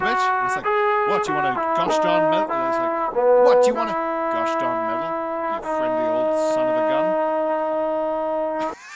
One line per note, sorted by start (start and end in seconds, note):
0.00 0.62 F#4
0.64 1.26 G#4
1.27 1.56 F#4
1.56 1.87 E4
1.88 2.49 D#4
2.49 3.11 E4
3.14 3.74 B3
3.74 5.62 E4
5.62 8.74 D#4